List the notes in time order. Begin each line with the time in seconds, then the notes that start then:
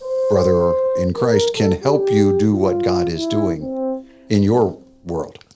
0.00 C5
1.14 A#4
1.55 A4
1.81 G4
2.52 F4
3.13 E4
3.60 C4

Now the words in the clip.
brother in christ can help you do what god is doing in your world